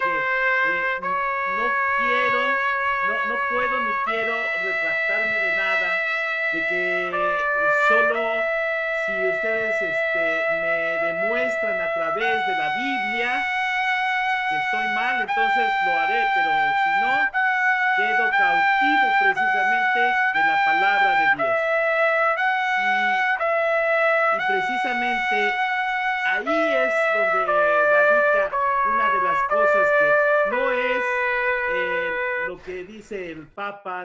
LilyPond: \new Staff \with { instrumentName = "trumpet" } { \time 4/4 \tempo 4 = 59 c''4 cis''2. | e''2. d''4 | e''1 | fis''2. g''4~ |
g''4 fis''4 g''4 fis''4 | g''4 e''4 fis''4 e''4 | fis''2 e''4 d''4 | cis''4 d''4 b'2 | }